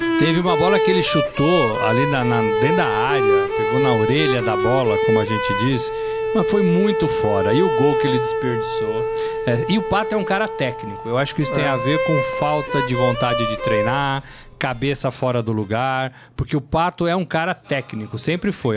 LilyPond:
\new Staff \with { instrumentName = "violin" } { \time 4/4 \tempo 4 = 137 e'4 a'4. d''8 cis''4 | b'4 a'2 g'4 | a'4. g'8 fis'4 a'4 | b'4 a'2.~ |
a'1~ | a'1~ | a'2 c''2~ | c''4 b'8 c''8 d''4 c''4 | }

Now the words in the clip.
teve uma bola que ele chutou ali na, na- dentro da área, pegou na orelha da bola, como a gente diz, mas foi muito fora. E o gol que ele desperdiçou. É, e o Pato é um cara técnico. Eu acho que isso tem a ver com falta de vontade de treinar, cabeça fora do lugar, porque o Pato é um cara técnico, sempre foi.